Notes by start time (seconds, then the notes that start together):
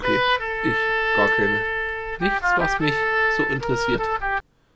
0.02 B4
0.39 A4
2.19 G4
2.42 F4
2.59 G4
2.79 A4
3.61 A#4
3.98 A4
4.20 G4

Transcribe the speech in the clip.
Okay, ich gar keine. Nichts, was mich so interessiert.